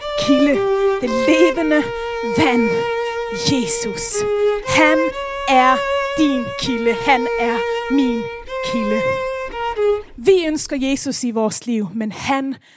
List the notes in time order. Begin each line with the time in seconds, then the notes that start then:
0.00 D5
0.52 G4
1.06 C5
1.54 A#4
4.11 G#4
4.63 C5
5.12 C#5
6.64 A#4
8.47 C5
9.51 A#4
9.76 G#4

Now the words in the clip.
kilde, det levende vand, Jesus. Han er din kilde. Han er min kilde. Vi ønsker Jesus i vores liv, men han